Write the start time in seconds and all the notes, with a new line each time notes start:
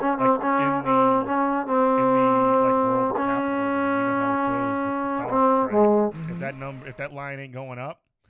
0.00 C#4
0.17 C4
0.41 C#4
0.84 C4
1.25 C#4
1.66 C4
3.17 C#4
5.29 C4
5.69 G#3